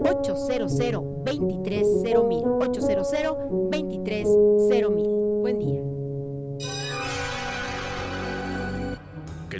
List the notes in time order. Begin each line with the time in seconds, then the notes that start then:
0.00 C#4
0.68 C#3
1.39 F#3
1.75 G#3
1.92 F#3
2.10 A#3
2.43 B3
2.80 C#4
3.50 F#3
4.22 G#3
5.63 C#3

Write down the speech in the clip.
800 230 800 230 Buen día. Que